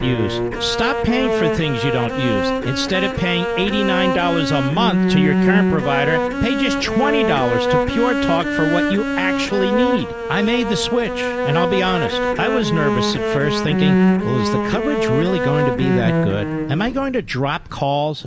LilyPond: \new Staff \with { instrumentName = "cello" } { \time 4/4 \tempo 4 = 114 ais,4 ais4 a4 ais4 | c'4 cis'8 c'8 ais4 c'4 | cis'4 fis2 b4 | cis'4 a4 b4 cis'4 |
d'4 cis'4 b4 ais4~ | ais4 b4. ais8 b8 a8 | gis4 a8 gis8 fis4 gis4 | a4 b4 fis8 e8 dis4 | }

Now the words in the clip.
use. Stop paying for things you don't use. Instead of paying $89 a month to your current provider, pay just $20 to Pure Talk for what you actually need. I made the switch, and I'll be honest, I was nervous at first thinking, well, is the coverage really going to be that good? Am I going to drop calls,